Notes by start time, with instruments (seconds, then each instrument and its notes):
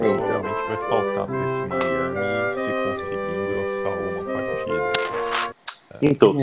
0.00 tuba C4, trombone C4, horn G4, trumpet E5
0.19 tuba B3, trombone D4, trumpet D5
0.42 tuba A3, trombone E4, horn A4, trumpet C5
0.65 trombone F4
0.80 horn B4, trumpet D5
0.87 tuba G3
1.06 trombone G4
1.27 tuba C3, trombone E4, horn G4, trumpet C5
1.69 tuba C4, trombone G4, horn C5, trumpet E5
2.12 tuba B3, horn D5, trumpet F5
2.54 tuba C4, horn C5, trumpet D#5
2.97 tuba G3, horn B4, trumpet D5
4.25 tuba C4, horn C5, trumpet D#5
4.47 tuba A#3
4.66 tuba A3, trombone F4, trumpet F5
5.10 tuba A#3, horn A#4, trumpet C#5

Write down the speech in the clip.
provavelmente então. vai faltar para esse Miami se conseguir engrossar alguma partida. Então, é.